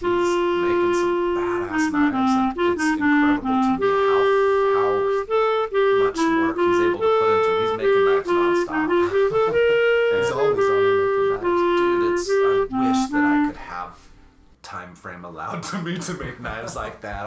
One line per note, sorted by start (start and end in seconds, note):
0.01 1.69 F4
1.69 1.91 D#4
1.91 2.11 D4
2.11 2.53 C4
2.55 2.75 F4
2.75 2.97 D#4
2.97 3.39 D4
3.40 3.78 C4
3.78 5.26 G4
5.27 5.69 A4
5.71 6.13 G4
6.13 6.54 E4
6.54 6.96 F4
6.98 7.80 A4
7.80 8.22 G4
8.24 8.67 F4
8.69 8.87 D#4
8.87 9.08 F4
9.10 9.30 G4
9.30 9.51 A4
9.51 10.35 A#4
10.35 10.55 G#4
10.55 11.39 G4
11.40 12.25 F4
12.25 12.67 G4
12.67 13.08 C4
13.08 13.51 D4